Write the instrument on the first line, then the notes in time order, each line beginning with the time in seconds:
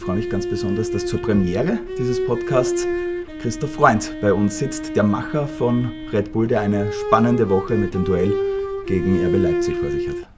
viola
0.01 F4
1.86 F#4
2.32 F4
3.27 D#4
6.52 G#4
7.45 G4
7.67 F4
7.93 G4
8.85 F4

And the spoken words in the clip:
freue mich ganz besonders, dass zur Premiere dieses Podcasts Christoph Freund bei uns sitzt, der Macher von Red Bull, der eine spannende Woche mit dem Duell gegen RB Leipzig vor sich hat.